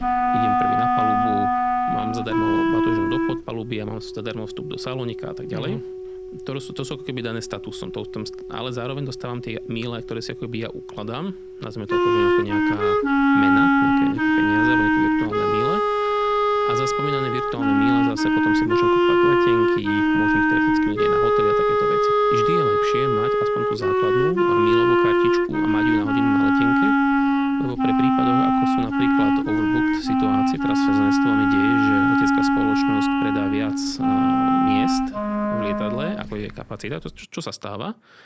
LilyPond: \new Staff \with { instrumentName = "clarinet" } { \time 4/4 \tempo 4 = 53 b2 e'4 fis'4~ | fis'1~ | fis'2~ fis'8 f'8 dis'16 gis'16 cis'8~ | cis'8 dis'4 gis'2 cis'8 |
dis'8 f'4 dis'4 gis'4.~ | gis'4 fis'8 f'4 dis'8 cis'4~ | cis'8 c'4 cis'8 dis'8 c'8 cis'4~ | cis'2 c'4 gis4 | }